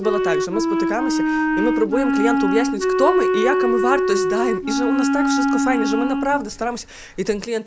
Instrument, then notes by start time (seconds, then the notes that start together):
clarinet
0.00 F#4
0.49 E4
0.94 D#4
1.87 C#4
2.77 F#4
4.62 C#4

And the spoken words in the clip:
було так, що ми спотикаємося, і ми пробуємо клієнту об'яснити, хто ми і яка ми вартість даємо. І що у нас так все файні, що ми направду стараємося. І ten клієнт